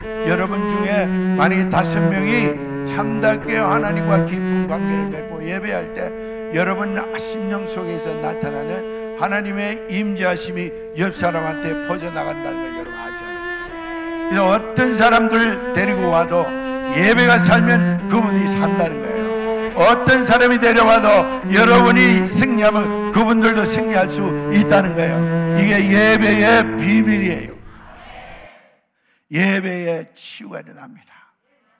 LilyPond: \new Staff \with { instrumentName = "cello" } { \time 4/4 \tempo 4 = 70 a8 gis8 fis4 e8 d8 cis4 | d8 e8 fis8 g8 a2~ | a1~ | a4 d'4 e'4 f'4 |
e'4 a4 b4 c'4 | f4 g4 a4 b4 | c'4 fis4 gis4 a4 | d4 e4 a,2 | }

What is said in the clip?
여러분 중에 만약에 다섯 명이 참답게 하나님과 깊은 관계를 맺고 예배할 때 여러분 심령 속에서 나타나는 하나님의 임재하심이 옆 사람한테 퍼져나간다는 걸 여러분 아셔야 돼요. 그래서 어떤 사람들 데리고 와도 예배가 살면 그분이 산다는 거예요. 어떤 사람이 데려와도 여러분이 승리하면 그분들도 승리할 수 있다는 거예요. 이게 예배의 비밀이에요. 예배에 치유가 일어납니다.